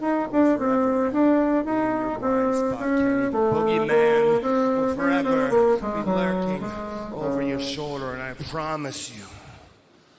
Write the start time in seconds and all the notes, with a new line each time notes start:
0.00 D#4
0.32 D4
0.59 C4
1.12 D4
1.64 D#4
2.21 C4
2.79 C#4
3.32 A3
3.88 A#3
4.41 C4
4.96 C#4
5.23 C4
5.49 A#3
5.81 G#3
6.05 F#3
6.59 G#3
7.19 C#3